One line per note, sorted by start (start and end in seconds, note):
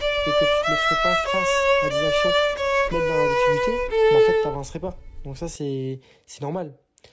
0.00 0.63 D5
0.63 1.25 E5
1.25 1.90 C#5
1.90 2.55 D5
2.56 2.89 C#5
2.91 3.89 B4
3.90 4.55 A4